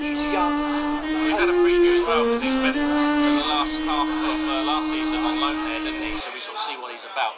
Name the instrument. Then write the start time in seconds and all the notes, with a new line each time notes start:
viola
0.00 D4
1.02 D#4
1.37 F4
2.05 A#3
2.40 C4
2.73 D4
3.44 D#4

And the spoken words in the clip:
He's young. We've had a preview as well because he spent the last half of uh, last season on loan there, didn't he? So we sort of see what he's about.